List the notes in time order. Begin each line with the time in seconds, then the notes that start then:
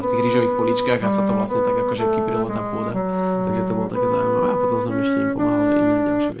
0.00 B3
1.00 G3
1.47 B3
1.97 A3
2.47 G#3
2.93 F#3
3.93 B3
4.87 C#4
5.36 D4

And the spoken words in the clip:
v tých rýžových poličkách a sa to vlastne tak akože kyprila tá pôda. Mm. Takže to bolo také zaujímavé. A potom som ešte im pomáhal iné ďalšie